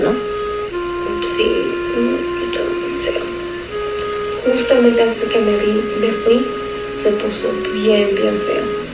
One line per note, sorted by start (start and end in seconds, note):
0.00 0.70 G#4
0.70 3.66 F4
3.68 4.40 G#4
4.40 5.14 A#4
5.16 7.37 G#4
7.37 8.10 F#4
8.10 8.85 G#4